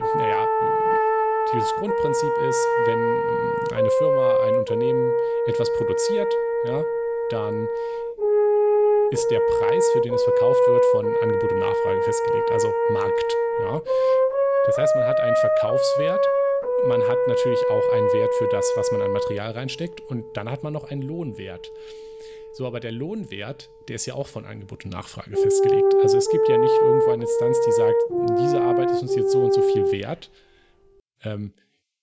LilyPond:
\new Staff \with { instrumentName = "horn" } { \time 4/4 \tempo 4 = 64 a'2 ais'2 | c''4 ais'2.~ | ais'8. gis'4 ais'4 b'4 ais'16~ | ais'2~ ais'8. c''8 cis''8 dis''16~ |
dis''8. cis''4 b'2~ b'16~ | b'8. a'2.~ a'16~ | a'2. g'4 | a'4 ais'4 f'4 g'4 | }